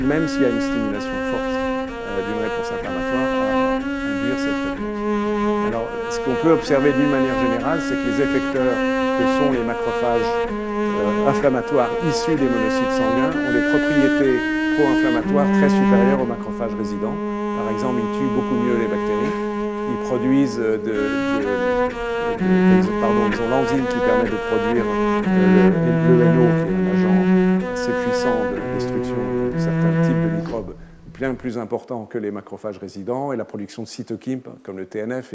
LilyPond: \new Staff \with { instrumentName = "cello" } { \time 4/4 \tempo 4 = 63 cis'4 c'4 ais4 c'4 | cis'4 gis4 ais4 c'4 | cis'4 c'4 ais4 gis4 | ais4 c'4 d'4 dis'4 |
g4 gis2.~ | gis2 cis'8 b8 ais8 fis8 | gis8 ais8 b8 ais8 gis8 fis8 e4 | fis4 b4 b,4 e4 | }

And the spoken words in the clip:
même s'il y a une stimulation forte euh, d'une réponse inflammatoire, à, induire cette réponse. Alors, ce qu'on peut observer d'une manière générale, c'est que les effecteurs que sont les macrophages inflammatoires issus des monocytes sanguins ont des propriétés pro-inflammatoires très supérieures aux macrophages résidents. Par exemple, ils tuent beaucoup mieux les bactéries ils produisent ils ont, pardon, ils ont l'enzyme qui permet de produire euh, le, NO, qui est un agent assez puissant de destruction de certains types de microbes, bien plus important que les macrophages résidents, et la production de cytokines, comme le TNF